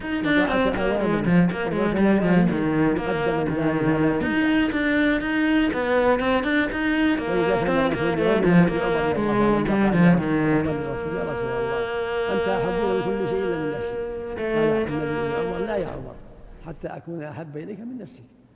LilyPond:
\new Staff \with { instrumentName = "cello" } { \time 4/4 \tempo 4 = 121 dis'8 d'8 c'8 ais8 gis8 f8 ais8 gis8 | g8 f8 dis4 ais4 dis4~ | dis8 dis'4 d'4 dis'4 b8~ | b8 c'8 d'8 dis'4 ais4 c'8 |
ais8 a8 f8 ais4 gis4 g8 | f8 dis4 ais2~ ais8~ | ais1~ | ais4 a4 ais2 | }